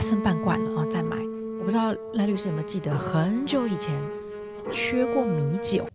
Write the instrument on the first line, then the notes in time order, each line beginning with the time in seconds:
double bass
0.00 A3
2.33 G#3
2.94 F#3
3.49 G#3
4.73 A#3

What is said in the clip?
剩半罐了啊，再买。我不知道赖律师有没有记得很久以前。缺过米酒，